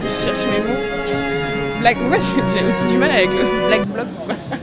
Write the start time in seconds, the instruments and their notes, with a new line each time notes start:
0.00 cello C4, viola D#4, violin G#4 D#5
0.64 viola C#4, cello C#4, violin F5
1.29 cello C#3
1.93 cello F#3, violin A#4 C#5
2.56 viola F#4
3.20 cello B3, violin B4 D5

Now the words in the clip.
je cherche mes mots. Black... Moi, j'ai- aussi du mal avec le black bloc.